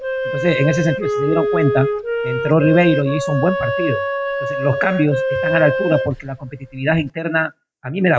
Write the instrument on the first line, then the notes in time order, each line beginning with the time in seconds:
clarinet
0.00 C5
0.99 G#4
2.02 A#4
2.57 C5
3.04 C#5
5.08 C5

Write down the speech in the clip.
Entonces, en ese sentido, si se dieron cuenta, entró Ribeiro y hizo un buen partido. Entonces, los cambios están a la altura porque la competitividad interna a mí me da